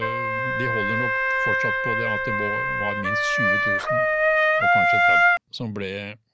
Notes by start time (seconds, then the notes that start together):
0.00 C5
3.03 D5
3.85 D#5
4.60 F5